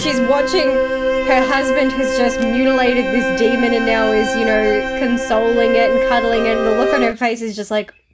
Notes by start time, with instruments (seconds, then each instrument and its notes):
0.00 cello C4, viola E4, violin C5, clarinet C5
2.40 violin G5
5.55 violin C5
6.32 viola G4, violin D#5